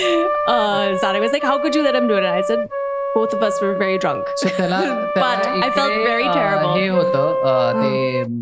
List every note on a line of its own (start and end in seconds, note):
0.00 0.67 D5
0.68 1.35 C#5
1.37 2.67 D5
2.67 4.86 C#5
4.86 6.88 D5
6.91 8.26 C5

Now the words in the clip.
uh, Sarang was like, "How could you let him do it?" And I said, "Both of us were very drunk." So त्याला But त्याला I felt इकडे, very अं, terrible. हे होतं ते